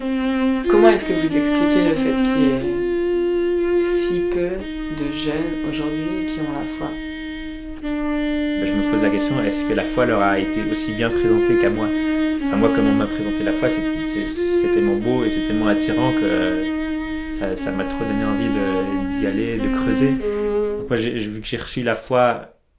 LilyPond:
\new Staff \with { instrumentName = "viola" } { \time 4/4 \tempo 4 = 92 c'4 f'8 dis'8 d'4 c'4 | f'2. dis'4~ | dis'1 | d'2. dis'4~ |
dis'4 f'4 dis'4 cis'4 | dis'2 f'4 dis'4~ | dis'2. cis'4~ | cis'2 c'4 gis4 | }